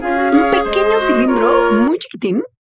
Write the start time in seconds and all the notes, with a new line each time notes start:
0.00 C#4 F4 G#4 F5
0.16 F#4
0.31 G#4 C#5
0.63 G#3 C5 D#5
0.96 F#4
1.26 A#3 F4 A#4 C#5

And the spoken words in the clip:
un pequeño cilindro muy chiquitín